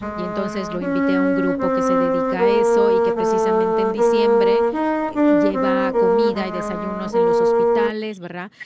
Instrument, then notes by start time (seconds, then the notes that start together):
bassoon
0.01 G#3
0.79 C#4
1.58 C4
2.38 A#3
3.15 A3
3.97 A#3
4.72 D#4
5.15 D4
5.53 C4
5.92 A#3
6.34 G#3
7.11 A#3